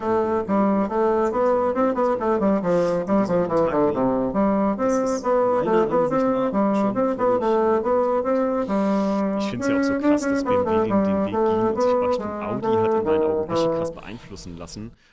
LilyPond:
\new Staff \with { instrumentName = "bassoon" } { \time 4/4 \tempo 4 = 138 a4 g4 a4 b4 | c'8 b8 a8 g8 f4 g8 f8 | e8 d8 c4 g4 c'4 | b4 a8 b8 c'4 g4 |
c'8 b8 a4 b4 c'4 | g2 cis'4 d'8 cis'8 | b8 a8 g4 a4 b4 | gis4 a4 dis4 e4 | }